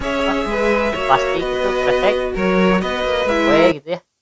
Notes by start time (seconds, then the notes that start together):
0.00 C#4 G#4 C#5 E5
0.45 G#3 B4
0.93 A#3 F#4 C#5
1.38 B3 B4 D#5
2.34 F#3 A#4 C#5
2.81 B3 B4 D#5
3.04 A#3
3.25 G#3 E4 E5
3.51 A#4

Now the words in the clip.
apa plastik itu kresek cuman kan tetep we gitu ya.